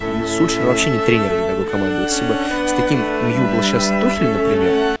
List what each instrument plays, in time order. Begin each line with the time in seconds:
0.00 cello A2, viola C#4, violin A4 E5
0.83 cello A3
1.67 cello D4, viola D4, violin F#5
2.09 cello C#4
2.50 cello B3, violin B4
2.92 cello A3
3.33 cello G3, violin E5
4.17 cello A3, viola C#4, violin A4
4.59 violin F#5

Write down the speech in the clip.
И Сульшер вообще не тренер для такой команды. Вот если бы с таким Мью был сейчас Тухель, например,